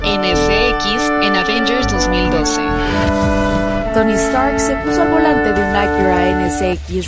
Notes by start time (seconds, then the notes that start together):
0.00 D3 A4 D5 F#5
0.95 D4
1.43 C#4
1.91 B3 D4
2.39 A3 C#5
2.88 G3 B4 E5
3.83 A3 C#4 A4
4.82 D3 D4 F#5